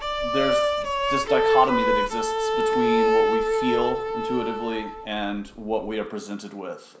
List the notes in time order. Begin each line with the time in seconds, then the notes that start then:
0.00 D5
0.84 C#5
1.27 A4
1.67 B4
2.09 A4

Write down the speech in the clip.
there's this dichotomy that exists between what we feel intuitively and what we are presented with,